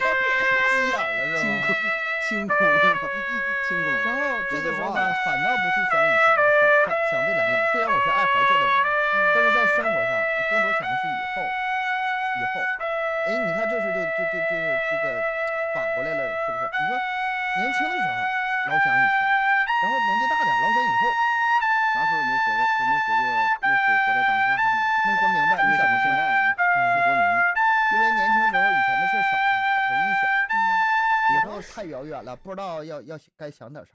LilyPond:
\new Staff \with { instrumentName = "trumpet" } { \time 4/4 \tempo 4 = 61 c''4 e''4. d''8 cis''4~ | cis''4 fis''4 e''8 d''8 e''4 | cis''4 d''4 e''4 fis''4~ | fis''4 e''2.~ |
e''4 fis''2 g''4 | ais''2 a''2 | g''4 a''4 g''4 f''4 | a''4 g''2 a''4 | }